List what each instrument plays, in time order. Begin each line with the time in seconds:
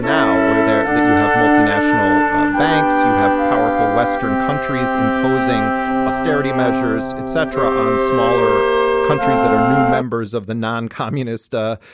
0.00 bassoon C#4, clarinet E4, oboe A4, flute E5
0.84 bassoon D4, clarinet D4, flute F#5
1.70 flute A5
2.53 bassoon B3, oboe G4, flute G5
3.36 flute F5
4.18 bassoon C4, clarinet C4, flute E5
5.86 bassoon C3
7.50 bassoon C4, clarinet G4, oboe C5
8.35 bassoon A#3
9.16 bassoon A3, clarinet C4, flute F5